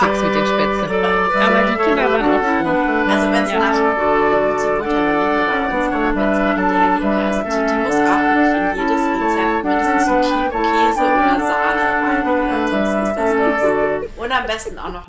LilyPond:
<<
  \new Staff \with { instrumentName = "flute" } { \time 4/4 \tempo 4 = 137 d''2. e''4~ | e''4 fis''2 e''4~ | e''8 d''2~ d''8 fis''4~ | fis''2 e''4 a''4 |
e''2 fis''4. g''8 | a''2 fis''4. g''8 | a''4 g''4 fis''2~ | fis''4 e''4. d''4. | }
  \new Staff \with { instrumentName = "oboe" } { \time 4/4 b'2 d''2 | cis''8 b'8 a'4 b'2 | a'2. d''4~ | d''4. cis''8 b'4 a'4 |
b'4 a'2.~ | a'4 cis''4 a'4 b'4 | cis''4 d''4 a'2 | b'2 a'2 | }
  \new Staff \with { instrumentName = "clarinet" } { \time 4/4 g'2 a'4 b'4 | a'8 g'8 fis'8 e'8 d'2 | cis'4 fis'2 a'4~ | a'4 d'2.~ |
d'4 cis'4 d'2 | e'2 d'2 | e'4 d'2.~ | d'2 cis'4 fis'4 | }
  \new Staff \with { instrumentName = "bassoon" } { \time 4/4 g2 fis4 g4 | a4 d'8 cis'8 b8 a8 g4 | a4 d2 d'4~ | d'8 cis'8 b8 a8 g4 fis4 |
g4 a4 d4 d'4 | cis'4 a4 d'8 cis'8 b4 | a4 b8 cis'8 d'4. cis'8 | b8 a8 g4 a4 d4 | }
>>